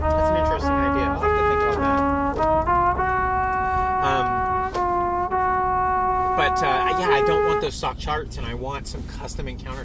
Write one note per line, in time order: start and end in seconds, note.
0.00 0.59 D#4
0.60 1.19 C#4
1.21 1.77 G#4
1.77 2.36 C#4
2.37 2.66 D#4
2.66 2.95 F4
2.97 4.73 F#4
4.73 5.30 F4
5.30 7.04 F#4
7.04 7.63 G#4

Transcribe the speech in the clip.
That's an interesting idea. I'll have to think on that. Um, but uh, yeah, I don't want those stock charts, and I want some custom encounter